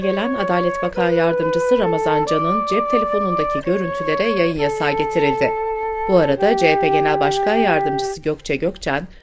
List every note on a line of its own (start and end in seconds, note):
0.00 0.91 C#5
0.95 1.82 B4
1.82 2.26 A4
2.26 3.62 D5
3.64 4.55 C#5
4.57 6.37 A4
6.37 8.19 G4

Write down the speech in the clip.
gelen Adalet Bakan Yardımcısı Ramazan Can'ın cep telefonundaki görüntülere yayın yasağı getirildi. Bu arada CHP Genel Başkan Yardımcısı Gökçe Gökçen,